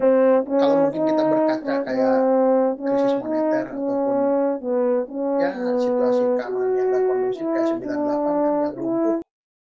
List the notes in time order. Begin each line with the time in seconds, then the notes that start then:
0.00 C4
0.46 C#4
0.91 D#4
1.62 C#4
1.86 C4
2.77 C#4
3.20 D#4
3.70 C#4
4.60 B3
5.07 C#4
5.53 B3
6.44 F#4
7.35 E4
7.83 D4
8.76 E4